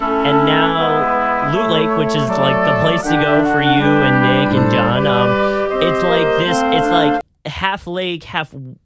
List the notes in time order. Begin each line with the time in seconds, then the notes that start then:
0.00 A3 C#4 E4 A4
0.75 G#3 B3 B4
1.52 A3 C#5
2.26 F#3 A4 D5
3.01 D3 D4 G4 F#5
3.25 E5
3.43 F#4 F#5
3.77 G3 G4 B4
4.52 A4 C5
4.94 G4 B4 D5
5.68 C4 C5 D#5
6.06 A#3
6.44 A3 C4 F5
6.80 D4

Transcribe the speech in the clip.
and now Loot Lake, which is like the place to go for you and Nick Mm-hmm. and John. Um, it's like this. It's like half lake, half